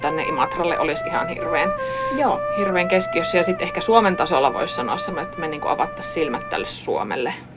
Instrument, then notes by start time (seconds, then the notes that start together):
flute
0.00 C5
0.65 D5
0.90 E5
1.36 D5
1.77 C5
2.26 D5
2.71 E5
3.56 D5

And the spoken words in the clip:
tänne Imatralle olisi ihan hirveän, Joo. hirveän keskiössä. Ja sitten ehkä Suomen tasolla voisi sanoa semmoinen, että me niin avattaisiin silmät tälle Suomelle.